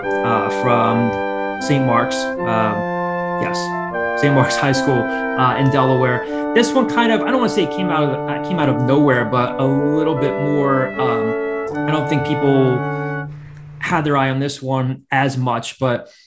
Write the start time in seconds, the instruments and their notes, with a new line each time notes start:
0.00 tuba G3, trombone D4, horn B4, trumpet G5
1.58 tuba C4, trombone E4, horn C5
2.36 tuba F3, trombone F4, trumpet A5
3.71 horn E5
3.91 tuba A#3, horn D5, trumpet G5
4.69 tuba C4, trombone E4, horn C5
5.08 horn A#4
5.47 tuba C#4, horn A4, trumpet A5
6.25 tuba D4, trombone D4, trumpet F#5
7.79 tuba D3
8.60 tuba D4
8.98 tuba C#4
9.36 tuba B3, horn B4
9.77 tuba A3
10.15 tuba G3, trumpet E5
10.92 tuba A3, trombone C#4, horn A4
11.69 tuba D3, trombone D4, trumpet F#5
12.50 trombone C#4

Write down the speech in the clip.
uh, from St. Mark's. Uh, yes, St. Mark's High School uh, in Delaware. This one kind of I don't want to say it came out of came out of nowhere, but a little bit more. Um, I don't think people had their eye on this one as much, but